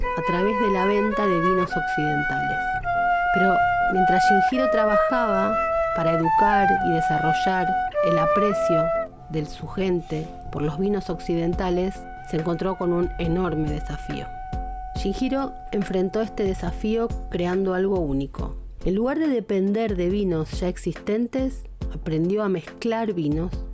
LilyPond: \new Staff \with { instrumentName = "flute" } { \time 4/4 \tempo 4 = 106 b'2 cis''4 fis''4~ | fis''4 f''2 fis''4 | dis''4 e''2 a''8 g''8 | fis''2 d''4 e''4 |
fis''1~ | fis''1~ | fis''1~ | fis''1 | }